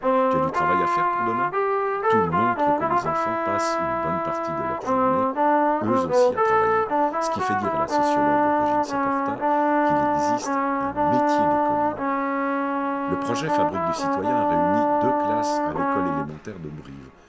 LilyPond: \new Staff \with { instrumentName = "trombone" } { \time 4/4 \tempo 4 = 118 c'4 f'2 g'4 | a'8 f'8 d'8 e'16 f'16 e'2~ | e'4. c'4 d'4 c'8 | b8 a'4 d'8 e'8 fis'8 e'8 d'8~ |
d'4. cis'4 d'4.~ | d'8 cis'4 d'2 cis'8~ | cis'2~ cis'8 d'8 e'8 cis'8 | d'2. cis'4 | }